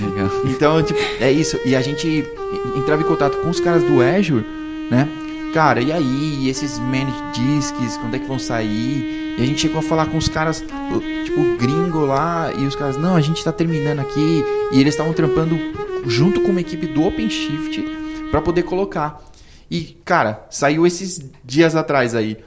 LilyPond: \new Staff \with { instrumentName = "viola" } { \time 4/4 \tempo 4 = 101 g'4 gis'4 ais'2 | g'2 f'4 dis'4~ | dis'2. d'4~ | d'2 dis'2~ |
dis'2 cis'8 dis'8 f'8 g'8 | gis'2. ais'8 gis'8~ | gis'4 ais'8 fis'8 dis'8 gis'16 fis'16 f'4 | dis'1 | }